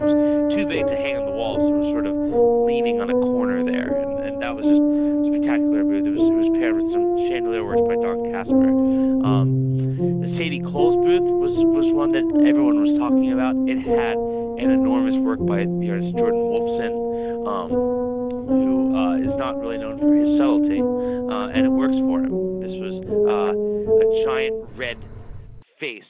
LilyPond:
\new Staff \with { instrumentName = "tuba" } { \time 4/4 \tempo 4 = 78 d'4 cis'4 d'4 ais4 | b4 cis'4 d'2 | e'4 f'4 ais4 c'4 | c4 f4 f'4 e'4 |
d'4 c'4 ais4 c'4 | f4 ais2 b4 | c'4 cis'4 d'4 b4 | c'4 fis4 gis4 a4 | }